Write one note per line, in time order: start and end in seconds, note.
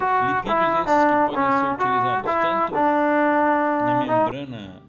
0.00 0.44 F#4
0.48 0.86 E4
0.86 1.31 D4
1.34 1.78 C#4
1.78 2.24 F#4
2.26 2.71 E4
2.74 4.07 D4
4.07 4.30 D#4